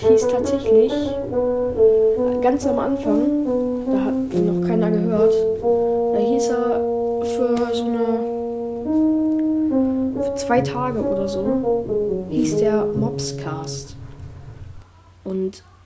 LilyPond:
\new Staff \with { instrumentName = "tuba" } { \time 4/4 \tempo 4 = 139 a8 b8 cis'8 a8 d'8 cis'8 b4 | a4 b4 cis'4 d'4 | b4 c'4 f2 | a4 ais2.~ |
ais1~ | ais8 dis'2 c'4 cis'8~ | cis'8 cis4 cis'4 c'8 ais8 gis8 | fis8 dis8 gis4 cis2 | }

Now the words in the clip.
hieß tatsächlich ganz am Anfang, da hat noch keiner gehört, da hieß er für so eine zwei Tage oder so hieß der Mobscast. Und